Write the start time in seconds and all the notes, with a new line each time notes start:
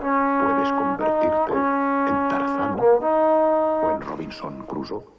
0.00 C#4
0.99 D#4
1.52 C#4
2.78 A#3
3.01 D#4